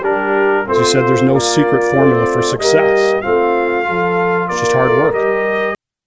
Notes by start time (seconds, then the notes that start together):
0.00 G3 D4 G4 A#4
0.65 A3 C4 F4 C5
1.28 A#3
1.34 D5
1.96 A3 C4
2.58 G3 A#3 G4 D#5
3.21 A3 C4 F4 F5
3.84 F3 F4 A4
4.47 A#3 A#4 D5
4.86 A3
5.12 G3 G4 D#5